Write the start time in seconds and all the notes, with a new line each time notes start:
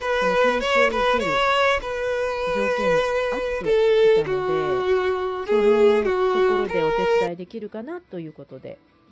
0.00 B4
0.60 C#5
0.91 B4
1.19 C#5
1.81 B4
3.64 A4
4.26 F#4
5.46 G#4
6.05 F#4
6.68 A#4